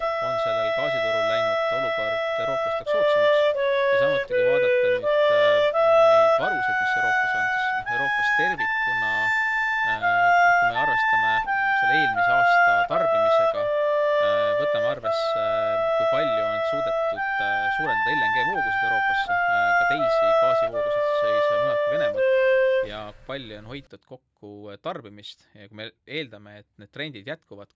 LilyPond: \new Staff \with { instrumentName = "clarinet" } { \time 4/4 \tempo 4 = 84 e''1 | d''4 cis''4 b'4 d''4 | e''4 fis''2 gis''4 | a''2 f''4 a''4 |
g''4 f''4 e''4 d''4~ | d''4 e''2. | g''4 a''4 g''4 f''4 | e''4 d''2 c''4 | }